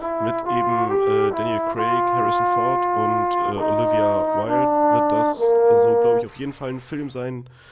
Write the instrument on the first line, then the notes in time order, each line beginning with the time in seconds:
trombone
0.00 E4
0.45 F4
0.89 G4
1.31 E4
1.76 F4
3.59 D#4
4.47 D4
5.36 A#3